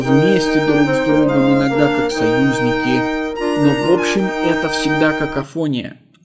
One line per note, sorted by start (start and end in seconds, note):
0.00 0.44 D#3
0.00 1.68 D#4
0.00 0.85 A#4
0.00 1.25 G5
0.44 0.65 D#4
0.66 0.85 D4
0.85 1.06 C4
0.85 1.69 C5
1.06 1.25 A#3
1.25 1.67 G#3
1.25 2.10 F5
1.69 2.11 A#3
1.69 2.11 D4
1.69 5.43 A#4
2.10 2.91 D#3
2.10 3.36 D#4
2.10 3.35 G5
2.91 3.33 D#4
3.35 4.20 D4
3.35 3.58 F4
3.35 3.97 A#5
3.58 3.79 D#4
3.80 4.19 F4
3.97 4.18 G#5
4.18 5.43 D#4
4.18 5.43 G5